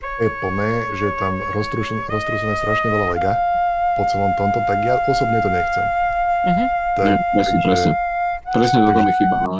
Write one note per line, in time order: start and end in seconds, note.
0.01 2.09 C#5
2.09 3.14 D#5
3.14 8.41 F5
8.44 9.46 F#5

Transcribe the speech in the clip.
je plné, že je tam roztrúsené strašne veľa lega po celom tomto, tak ja osobne to nechcem. Uh-huh. Tak, Nie, presne, takže, presne. Presne toto mi chyba. No.